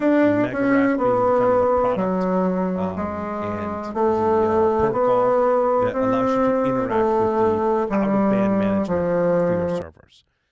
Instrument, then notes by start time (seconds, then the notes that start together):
bassoon
0.00 D4
0.52 C#4
0.97 B3
1.95 F#3
2.96 G#3
3.93 A3
4.92 B3
5.92 C4
6.89 A3
7.89 G3
8.87 F3